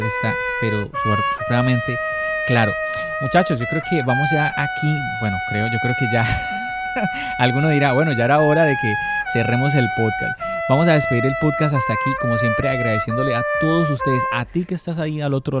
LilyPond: \new Staff \with { instrumentName = "trumpet" } { \time 4/4 \tempo 4 = 133 b'2 cis''4 dis''4~ | dis''1 | e''8 fis''8 g''4 fis''2~ | fis''1~ |
fis''2~ fis''8 gis''4.~ | gis''8 fis''2~ fis''8 e''4~ | e''2 c''4 d''4 | e''4 d''2 c''4 | }